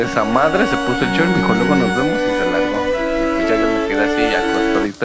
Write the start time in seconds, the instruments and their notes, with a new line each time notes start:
0.00 cello A#3, viola C#4, violin C#5 F#5
1.00 cello F#3, violin A#4
1.96 cello B3, viola D4, violin B4
2.93 cello C#4, viola E4, violin E5
3.41 violin A4
3.89 viola D4, cello D4, violin F#5
4.39 cello C#4, viola E4